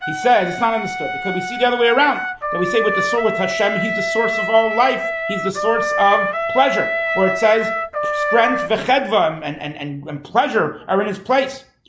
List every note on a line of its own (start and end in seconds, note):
0.00 2.37 F#5
2.41 3.17 D5
3.17 5.54 E5
5.54 6.32 D5
6.32 7.90 E5
7.93 8.72 D5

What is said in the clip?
He says it's not understood because we see the other way around that we say with the source with Hashem, He's the source of all life. He's the source of pleasure. Or it says strength, vechedva, and, and, and, and pleasure are in His place.